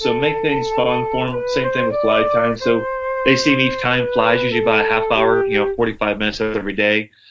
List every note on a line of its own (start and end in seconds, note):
0.00 1.29 A4
1.31 1.63 B4
1.63 1.90 C5
1.90 2.55 D5
2.60 3.89 C5
3.89 4.50 B4
4.50 5.14 A4
5.14 5.78 G4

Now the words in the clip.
So make things fun for them. Same thing with fly tying. So they see me time flies usually by a half hour, you know, 45 minutes every day.